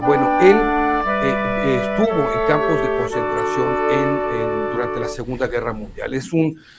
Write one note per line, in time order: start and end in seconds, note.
0.00 0.50 B3
0.00 1.04 D4
0.00 2.07 D5
0.00 0.50 G5
0.50 1.01 A3
0.50 1.02 F#5
1.04 2.06 G3
1.04 2.04 B4
1.04 3.11 E5
2.04 3.09 A3
2.04 2.56 A4
2.04 3.09 C#5
2.58 3.09 G4
3.09 5.17 D3
3.09 5.16 F#4
3.09 5.16 A4
3.09 5.19 D5